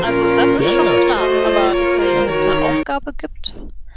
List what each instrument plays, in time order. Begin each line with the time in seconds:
0.00 cello A#2, viola C#4, violin F4 A#4
0.56 cello A#3, violin A#4 C#5
0.62 viola F4
1.14 cello A3, viola F#4, violin C5 D#5
1.43 viola F4
1.71 cello A#3, violin A#4 C#5
2.01 violin C5
2.27 cello D#3, viola F#4, violin C#5
2.59 viola D#4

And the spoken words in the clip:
Also das ist ja, schon ja. klar, aber dass er ihm ja. jetzt eine Aufgabe gibt.